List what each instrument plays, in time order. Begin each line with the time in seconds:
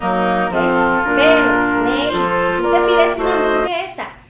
0.00 bassoon F#3, clarinet A#3, oboe D#4, flute A#4
0.49 bassoon F3, clarinet C4, oboe F4, flute A4
1.04 bassoon A#2, clarinet D4, flute A#4
2.07 bassoon F3, clarinet F4, oboe A4, flute C5
2.62 bassoon A#3, oboe A#4, flute D5
3.15 bassoon A3, clarinet F#4, oboe C5, flute D#5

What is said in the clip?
¿ok? Pero, Meli, si tú te pides una hamburguesa